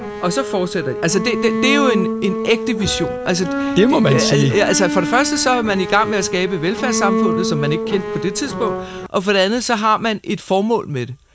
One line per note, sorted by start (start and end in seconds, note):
0.00 1.11 G#3
1.11 2.81 A3
2.83 3.39 B3
3.40 3.94 C#4
3.94 4.51 A3
4.52 5.66 D4
5.67 6.78 G#3
6.78 7.91 A3
7.92 8.49 G#3
8.50 9.06 F#3